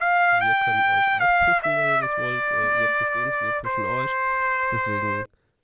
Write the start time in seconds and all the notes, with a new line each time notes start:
0.00 F5
0.40 G5
1.20 F5
1.62 E5
2.01 D5
3.64 C5